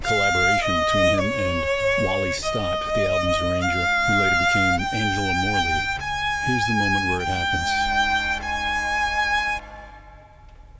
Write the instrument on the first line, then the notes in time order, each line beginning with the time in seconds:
violin
0.03 F5
0.61 D#5
1.18 C#5
2.42 D#5
3.61 F5
4.78 G5
6.00 G#5
7.19 G5
8.42 G#5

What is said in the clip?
collaboration between him and Wally Stott, the album's arranger, who later became Angela Morley. Here's the moment where it happens.